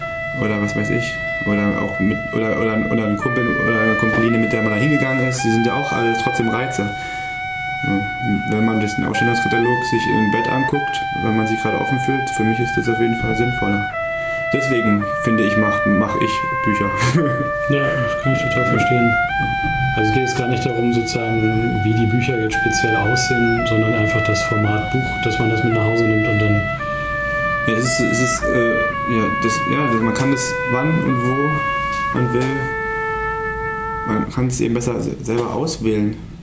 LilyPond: \new Staff \with { instrumentName = "trumpet" } { \time 4/4 \tempo 4 = 56 e''2. d''4 | e''4 g''4 fis''2~ | fis''8 g''8 a''4 g''2 | fis''4 e''4 d''4 c''4 |
d''4 e''8 f''8 g''4 fis''4~ | fis''4 g''8 fis''8 e''4 fis''4 | e''4 d''4 e''8 d''8 cis''4 | b'4 cis''4 a'2 | }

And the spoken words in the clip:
Oder was weiß ich. Oder auch mit, oder, oder, oder ein Kumpel oder eine Kumpeline, mit der man da hingegangen ist, die sind ja auch alle trotzdem Reize. Wenn man den Ausstellungskatalog sich im Bett anguckt, wenn man sich gerade offen fühlt, für mich ist das auf jeden Fall sinnvoller deswegen finde ich, mache mach ich Bücher. ja, das kann ich total verstehen. Also es geht jetzt gar nicht darum, sozusagen, wie die Bücher jetzt speziell aussehen, sondern einfach das Format Buch, dass man das mit nach Hause nimmt und dann Ja, es ist, es ist äh, ja, das, ja das, man kann das wann und wo man will. Man kann es eben besser selber auswählen.